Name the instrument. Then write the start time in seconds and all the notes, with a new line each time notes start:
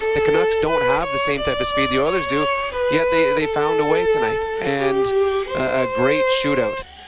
violin
0.00 A4
0.65 B4
1.01 C#5
1.36 D5
2.05 C#5
2.72 B4
3.40 A4
4.79 G4
5.46 C5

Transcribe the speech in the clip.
The Canucks don't have the same type of speed the Oilers do, yet they, they found a way tonight and uh, a great shootout